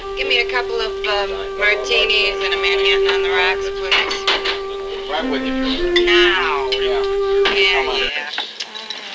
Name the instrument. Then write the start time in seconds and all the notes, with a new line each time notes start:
viola
0.00 G4
5.19 C4
5.77 F4
6.35 G4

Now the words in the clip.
give me a couple of um, martinis and a Manhattan on the rocks, please. Right with you. Now. Yeah. Yeah, Come on. yeah.